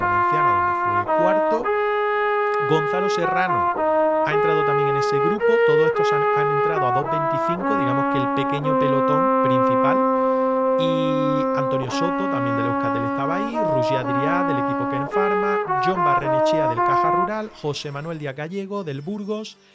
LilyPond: \new Staff \with { instrumentName = "trombone" } { \time 4/4 \tempo 4 = 111 f'2 dis'4 gis'4~ | gis'2 fis'8 f'8 dis'4 | gis'2 ais'4 gis'4~ | gis'8 fis'8 e'4 cis'2 |
c'1~ | c'2 cis'2~ | cis'4 dis'4 cis'2 | gis'4 fis'8 f'8 dis'4 f'4 | }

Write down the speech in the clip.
Valenciana, donde fue cuarto. Gonzalo Serrano ha entrado también en ese grupo. Todos estos han, han entrado a 2.25, digamos que el pequeño pelotón principal. Y Antonio Soto, también del Euskatel, estaba ahí. Rugia Adrià, del equipo Ken Pharma. John Barrenechea, del Caja Rural. José Manuel Díaz Gallego, del Burgos.